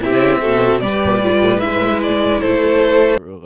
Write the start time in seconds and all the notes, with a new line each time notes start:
0.00 C4 E4 G4 E5
0.41 F#4 A4
0.80 G3 G4 B4 D5
1.22 F4
1.58 G#3 E4 E5
2.02 D5
2.40 A3 A4 C5